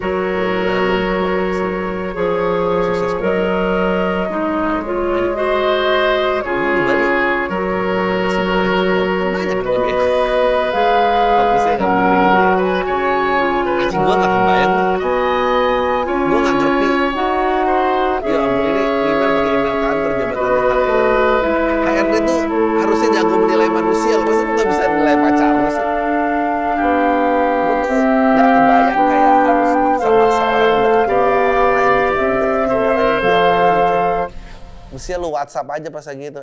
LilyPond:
<<
  \new Staff \with { instrumentName = "flute" } { \time 4/4 \tempo 4 = 56 cis''2. dis''4~ | dis''8 cis''8 dis''4 cis''2~ | cis''4 dis''4 f''4 fis''8. gis''16~ | gis''4 fis''4 gis''2 |
fis''4 e''2 dis''4 | e''4 cis''2 fis''4 | f''2 e''8 f''8 g''8 f''16 g''16 | f''2 e''4 f''4 | }
  \new Staff \with { instrumentName = "oboe" } { \time 4/4 ais'2 cis''2~ | cis''4 c''4 gis'4 ais'4~ | ais'4 b'2 ais'8. b'16 | cis''8. b'16 ais'4 dis''4 cis''4~ |
cis''8 c''8 cis''2 b'4~ | b'4 a'2.~ | a'4 g'2. | c''4 d''4. c''4. | }
  \new Staff \with { instrumentName = "clarinet" } { \time 4/4 fis'2 gis'4 ais'4 | dis'8 f'8 fis'4 f'4 fis'4~ | fis'2 gis'4 cis'8 fis'8~ | fis'8 f'8 fis'2 f'4 |
fis'4 gis'2 fis'4 | e'2. d'4~ | d'2 c'4 d'4 | a'4 g'4. a'16 ais'16 a'4 | }
  \new Staff \with { instrumentName = "bassoon" } { \time 4/4 fis2 f4 fis4 | gis2 cis4 fis4~ | fis4 b4 gis4 fis4 | cis4 fis4 b4 cis'4 |
dis'4 cis'2 b8 a8 | gis4 a2 d'4~ | d'4 b4 c'4 b4 | a4 b4 c'4 f4 | }
>>